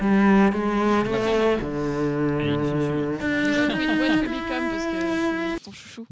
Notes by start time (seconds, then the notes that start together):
0.00 G3
0.52 G#3
1.05 A3
1.60 D3
3.20 D4
3.71 D#4
4.25 E4